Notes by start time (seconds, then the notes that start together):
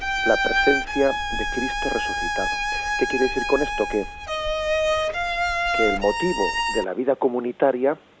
0.00 G5
0.86 G#5
4.27 D#5
5.13 F5
6.01 A#5